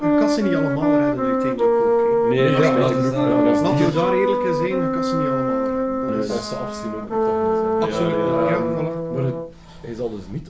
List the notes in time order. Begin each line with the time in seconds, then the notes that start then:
0.00 D4
0.39 C#4
0.79 D4
1.16 C4
1.57 A#3
2.35 C4
3.14 D4
3.93 B3
4.69 C4
6.28 G#3
7.09 A3
7.89 E3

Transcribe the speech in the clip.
Je kan ze niet allemaal redden uiteindelijk ook. Hè. Nee, ja, ja, dat is daar, ja, ja. ja. Als Laten we dier- daar eerlijk in zijn, je kan ze niet allemaal redden. Dat Nee. is Als ze afzien ook, heeft dat geen zin. Ja, absoluut nee, niet. ja. Ja, Ehm, voilà. Maar het- hij zal dus niet,